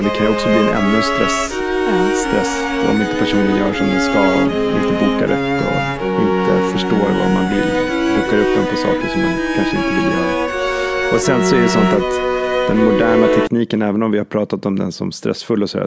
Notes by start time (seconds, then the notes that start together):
0.00 G#3 G#4 C5 D#5
0.74 C#4 C#5 E5
1.48 D#4 F#4 A#4 F#5
2.22 A#3 C#4
2.97 B3 D#4 G#4
3.72 C#4 F5
4.48 G#3 C4 D#5
5.26 C#3 C#4 F5
5.98 F#3 F#4 A#4
6.73 A#4 F#5
7.50 B3 D#4 B4
7.87 C#4 E4
8.25 D#4 F#4
8.62 B3 D#4
8.99 E4 G#5
9.37 D#4
9.74 C#4 C#5
10.12 B3
10.47 A#3 F#4 F#5
11.22 F#3 A#4 E5
11.97 B3 B4 D#5
12.75 D#4 F#4 B4
13.12 A3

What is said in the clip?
Det kan ju också bli en ännu stress, Ja. stress om inte personen gör som den ska och inte bokar rätt och inte förstår vad man vill och bokar upp en på saker som man kanske inte vill göra. Och sen så är det sånt att den moderna tekniken, även om vi har pratat om den som stressfull och så här,